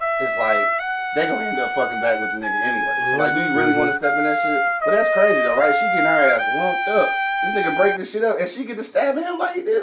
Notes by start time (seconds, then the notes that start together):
0.00 E5
0.79 F#5
2.41 G#5
3.18 F#5
4.02 F5
4.80 D#5
5.60 F5
6.38 G5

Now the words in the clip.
it's like, they gonna end up fucking back with the nigga anyway. So, like, do you really mm-hmm. want to step in that shit? But that's crazy, though, right? She getting her ass lumped up. This nigga break this shit up, and she get to stab him like he did